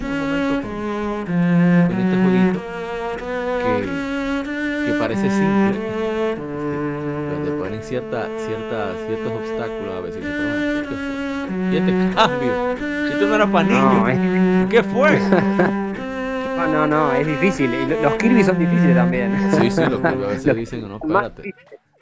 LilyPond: \new Staff \with { instrumentName = "cello" } { \time 4/4 \tempo 4 = 94 cis'4 gis4 f4 fis4 | ais4 b4 cis'4 d'4 | g4 a4 d2 | a1 |
d'4 cis'4 fis4 b4 | d'4 g4 fis4 g4~ | g4 c'4. b8 c'8 e'8 | a8 g8 f4 g4 c4 | }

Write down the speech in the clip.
un buen momento con, con este jueguito que que parece simple, pero te ponen cierta, cierta, ciertos obstáculos a veces y dices, pero man, ¿qué fue? Y este cambio, esto no era para niños. ¿Y qué fue? no, no, no, es difícil. Los Kirby son difíciles también. Sí, sí, los Kirby a veces dicen, no, espérate.